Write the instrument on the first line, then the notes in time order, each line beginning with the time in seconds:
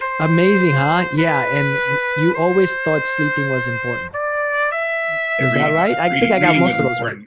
trumpet
0.00 C5
1.17 B4
2.33 C5
4.13 D5
4.71 E5
5.86 F5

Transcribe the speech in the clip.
Amazing, huh? Yeah, and you always thought sleeping was important. Is that right? I think I got most of those right.